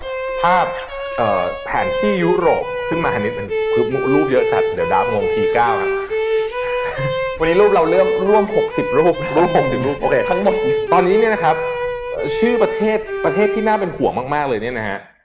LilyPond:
\new Staff \with { instrumentName = "violin" } { \time 4/4 \tempo 4 = 138 c''2 cis''2 | c''4 gis'8 ais'8 b'2 | a'4 g'4 a'4 b'4 | a'4 g'4 a'4 b'4 |
c''4 b'4 a'4 g'8 a'8 | b'4 c''2 b'4 | a'4 g'8 a'8 b'2 | a'2 g'2 | }